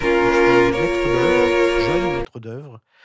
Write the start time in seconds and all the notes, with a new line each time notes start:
0.00 A#3 C#4 F4 A#4
0.72 F4 A#4 C#5
1.14 B3
1.50 A#3